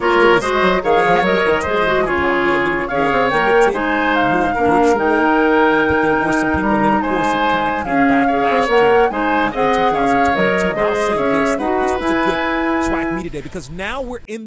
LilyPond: <<
  \new Staff \with { instrumentName = "flute" } { \time 4/4 \tempo 4 = 145 cis''4 dis''4 f''4 dis''4~ | dis''4 cis''2 f''4 | g''4 gis''4 f''2 | g''1 |
ais''4 gis''2 f''4~ | f''4 fis''4 gis''4 fis''4 | f''4 dis''2 e''4 | fis''4 gis''2. | }
  \new Staff \with { instrumentName = "oboe" } { \time 4/4 ais'4 c''4 cis''2 | c''4 gis'2 cis''4~ | cis''4 c''2 ais'4~ | ais'1~ |
ais'4 c''2 gis'4 | cis''2 c''4 dis''4 | cis''2 c''4 cis''4 | b'1 | }
  \new Staff \with { instrumentName = "clarinet" } { \time 4/4 f'4 fis'4 gis'4 ais'4 | gis'8 fis'8 f'2 gis'4 | ais'4 dis'2 d'4 | dis'1~ |
dis'2. cis'4 | gis'4 ais'4 dis'4 gis'4~ | gis'4 ais'4 gis'2 | fis'4 e'2. | }
  \new Staff \with { instrumentName = "bassoon" } { \time 4/4 ais4 gis8 fis8 dis8 f8 fis8 dis8 | gis4 cis2 cis'8 c'8 | ais4 gis2 ais4 | dis2. dis'4 |
g4 gis2 cis'4~ | cis'8 c'8 ais4 gis4 c'4 | cis'4 fis4 gis4 cis'4 | dis'4 e'2. | }
>>